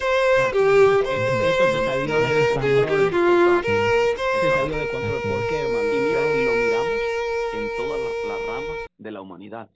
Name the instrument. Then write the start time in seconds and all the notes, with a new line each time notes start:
violin
0.00 C5
0.52 G4
1.04 C5
2.06 A#4
2.61 G#4
2.88 G4
3.11 F4
3.63 A#4
4.17 C5
4.72 A#4